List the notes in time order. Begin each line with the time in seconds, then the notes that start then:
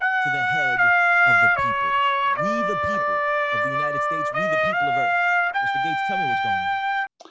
0.00 F#5
0.78 F5
1.56 C#5
2.36 D5
4.33 D#5
4.72 F5
5.53 G5